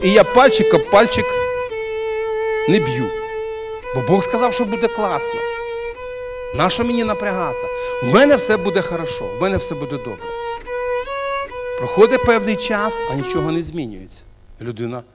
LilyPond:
\new Staff \with { instrumentName = "violin" } { \time 4/4 \tempo 4 = 141 c''8 b'8 a'4 b'2 | a'1~ | a'4 b'2 ais'4~ | ais'2 b'2~ |
b'1~ | b'1 | ais'4 b'4 cis''4 b'4~ | b'2 ais'4 fis'4 | }